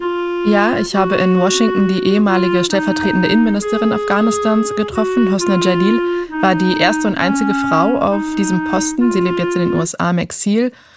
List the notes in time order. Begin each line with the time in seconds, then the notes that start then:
0.00 F4
0.92 F#4
2.26 F4
2.68 D#4
3.58 G#4
4.92 F#4
5.37 F4
6.27 D#4
7.14 C#4
8.08 D#4
8.97 F4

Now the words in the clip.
Ja, ich habe in Washington die ehemalige stellvertretende Innenministerin Afghanistans getroffen. Hosna Jalil war die erste und einzige Frau auf diesem Posten. Sie lebt jetzt in den USA im Exil